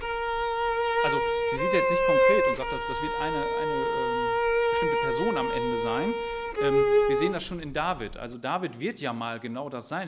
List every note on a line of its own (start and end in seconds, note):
0.00 1.57 A#4
1.57 2.56 C5
2.60 6.55 A#4
6.55 7.33 G#4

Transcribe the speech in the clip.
Also sie sieht jetzt nicht konkret und sagt, dass das wird eine, eine ähm, bestimmte Person am Ende sein. Wir sehen das schon in David. Also David wird ja mal genau das sein.